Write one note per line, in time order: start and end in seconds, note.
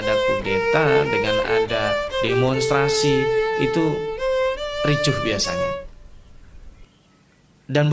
0.00 0.42 C5
0.44 0.85 A#4
0.85 1.04 A4
1.04 1.24 A#4
1.24 1.45 C5
1.47 1.67 A4
1.68 2.09 D5
2.10 2.27 C5
2.27 2.48 G4
2.53 4.17 A4
4.17 4.57 C5
4.57 5.40 D5
5.43 5.85 C#5